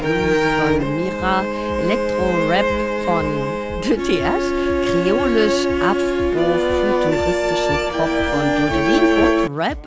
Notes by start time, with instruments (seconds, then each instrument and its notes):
0.00 cello D#3, viola D#4, violin A#4 G5
0.79 cello G#3, violin C5 G#5
3.95 cello C#4, viola F4, violin C#5
6.33 cello B3, violin D5
7.10 cello A#3, violin A5
7.92 viola E4, violin G5
8.33 viola D4
8.66 cello A3, viola E4, violin C#5